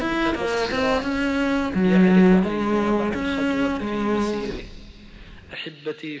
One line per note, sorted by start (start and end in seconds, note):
0.00 0.35 E4
0.35 0.69 A#3
0.70 1.02 C4
1.02 1.72 C#4
1.74 2.43 F#3
2.43 3.12 G#3
3.14 3.80 C#4
3.80 4.50 G#3